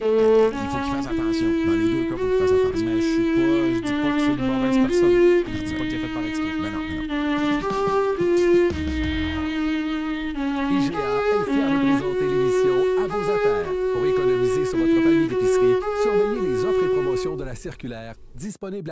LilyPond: \new Staff \with { instrumentName = "viola" } { \time 4/4 \tempo 4 = 110 a4 cis'4 e'2 | fis'4 e'2 d'4 | c'4 f'4 dis'2~ | dis'4 d'4 g'4 f'4 |
dis'2. cis'4 | gis'4 cis'4 fis'2 | gis'4 fis'2 e'4 | fis'4 gis'4 fis'2 | }